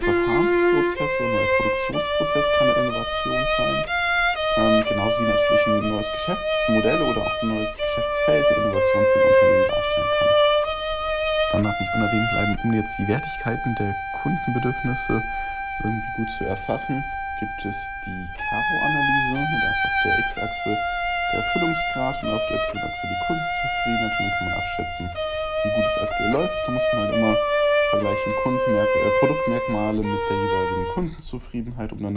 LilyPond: \new Staff \with { instrumentName = "violin" } { \time 4/4 \tempo 4 = 62 f'4 c''4 d''4 dis''4 | f''8 dis''8 d''4 dis''2 | d''4 c''4 d''4 dis''4 | f''4 g''2.~ |
g''2. gis''4 | g''4 f''2 dis''8 f''8~ | f''2 dis''4 f''16 dis''8. | d''4 c''2 ais'4 | }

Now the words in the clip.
Verfahrensprozess oder neuer Produktionsprozess kann eine Innovation sein. Ähm, genauso wie natürlich ein neues Geschäftsmodell oder auch ein neues Geschäftsfeld eine Innovation für ein Unternehmen darstellen kann. Dann darf nicht unerwähnt bleiben, um jetzt die Wertigkeiten der Kundenbedürfnisse irgendwie gut zu erfassen, gibt es die Karo-Analyse. Da ist auf der X-Achse der Erfüllungsgrad und auf der Y-Achse die Kundenzufriedenheit. Und dann kann man abschätzen, wie gut es aktuell läuft. Da muss man halt immer vergleichen Kundenmerk äh, Produktmerkmale mit der jeweiligen Kundenzufriedenheit, um dann